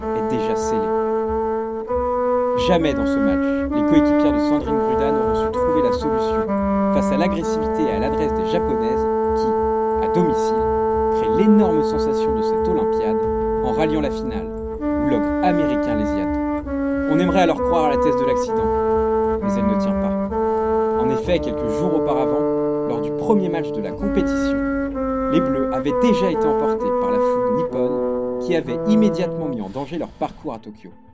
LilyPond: \new Staff \with { instrumentName = "bassoon" } { \time 4/4 \tempo 4 = 65 a2 b4 cis'4 | d'4 a4 b8 a8 g4 | a1~ | a1 |
d'2 cis'4 b4 | a4 g4 a4 d4~ | d2 cis'4 c'4 | b8 a8 b4 b,4 e4 | }